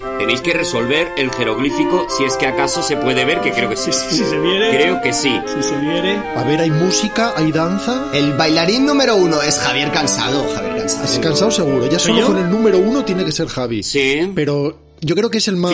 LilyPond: <<
  \new Staff \with { instrumentName = "flute" } { \time 4/4 \tempo 4 = 144 e''4 a''2~ a''8. c'''16 | ais''4 c'''8 g''8 a''8 g''8 f''4~ | f''4 e''4 c''4 f''4~ | f''8 g''8 gis''2 g''4 |
gis''2 e''2~ | e''2 fis''2 | e''8 fis''16 g''16 e''2 d''4~ | d''4 e''2. | }
  \new Staff \with { instrumentName = "violin" } { \time 4/4 c''1 | d''4 c''2 d''4~ | d''4 c''4 g'4 c''4 | ais'4 gis'4 ais'2 |
gis'4 c''4 cis''2~ | cis''2 d''4. cis''8 | b'8 g'8 a'4. g'8 fis'4 | a'4 b'4 a'4. g'8 | }
  \new Staff \with { instrumentName = "viola" } { \time 4/4 g'4 f'2 g'4 | f'4 g'4 f'8 g'8 a'4 | g'2 e'8 d'8 c'4 | d'4 dis'4 ais4 dis'4~ |
dis'4 gis'2.~ | gis'4 a'2 d'4~ | d'4. b8 cis'4 a4 | d'2. cis'4 | }
  \new Staff \with { instrumentName = "bassoon" } { \time 4/4 c'4 f4 f'4 e'4 | d'4 e'4 f'8 e'8 d'8 c'8 | b8 g8 c'4 ais4 a4 | ais4 c'4 d'4 dis'4 |
c'4 gis4 cis'2~ | cis'4 a4 d'8 cis'8 b8 a8 | g8 e8 a4 a,4 d4 | fis4 g4 a2 | }
>>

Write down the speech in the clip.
tenéis que resolver el jeroglífico si es que acaso se puede ver, que creo que sí. Si, si se viere, Creo que sí. si se viere, A ver, hay música, hay danza. El bailarín número uno es Javier Cansado. Javier Cansado. Es cansado seguro. Ya ¿Soy solo yo? con el número uno tiene que ser Javi. Sí. Pero yo creo que es el más.